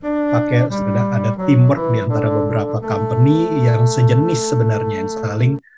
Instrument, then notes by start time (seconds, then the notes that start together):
bassoon
0.02 D4
0.69 G3
1.37 F#3
1.74 E3
2.07 D3
2.81 A3